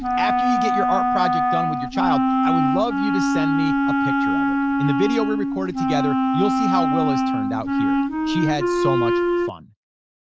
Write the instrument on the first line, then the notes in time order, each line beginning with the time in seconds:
clarinet
0.00 B3
1.91 C4
2.85 C#4
5.72 C4
7.63 C#4
8.08 D#4
8.57 F4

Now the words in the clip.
After you get your art project done with your child, I would love you to send me a picture of it. In the video we recorded together, you'll see how Willa's turned out here. She had so much fun.